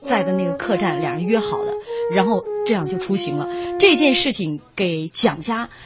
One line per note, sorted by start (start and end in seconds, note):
0.02 0.59 C#4
0.59 1.20 F4
1.20 1.81 G#4
1.86 2.43 A#4
2.43 2.74 G#4
2.77 3.06 F#4
3.06 4.28 F4